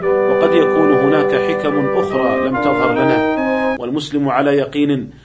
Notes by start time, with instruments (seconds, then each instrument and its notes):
0.00 tuba G3, trombone B3, horn G4, trumpet D5
1.68 trombone G4, horn B4
2.09 tuba C4, horn C5, trumpet D#5
2.51 tuba D4, trombone F4, horn A#4, trumpet F5
2.93 tuba D#4, trombone D#4, trumpet G5
3.36 tuba C4, horn C5, trumpet G#5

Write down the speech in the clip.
وقد يكون هناك حكم أخرى لم تظهر لنا، والمسلم على يقين